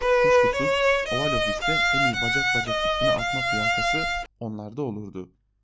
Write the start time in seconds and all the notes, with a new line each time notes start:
0.01 B4
0.52 C#5
1.05 D#5
1.61 F5
2.13 F#5
2.66 D#5
3.18 F5